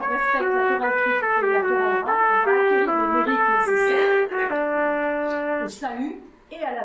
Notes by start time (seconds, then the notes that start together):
0.00 C#5
0.40 F#4
0.82 B4
1.21 A4
1.42 G4
1.63 F#4
2.06 A4
2.46 G4
2.86 E4
3.26 A4
3.66 G4
4.31 F#4
4.50 D4